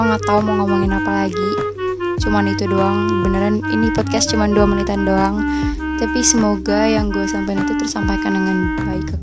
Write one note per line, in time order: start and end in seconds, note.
0.01 0.20 A#4
0.20 0.42 G#4
0.43 0.64 F#4
0.64 0.86 F4
0.86 1.29 D#4
1.30 1.73 G#4
1.74 1.96 F#4
1.96 2.18 F4
2.18 2.61 D#4
2.62 3.58 F4
3.58 4.01 D#4
4.01 4.23 C#4
4.24 4.45 D#4
4.48 4.91 F4
4.91 5.32 D#4
5.32 5.75 D4
5.75 6.62 D#4
6.62 7.05 D4
7.07 7.50 D#4
7.51 7.92 D4
7.92 9.11 D#4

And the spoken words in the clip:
nggak tahu mau ngomongin apa lagi. Cuman itu doang. Beneran ini podcast cuman dua menitan doang. Tapi semoga yang gue sampaikan itu tersampaikan dengan baik ke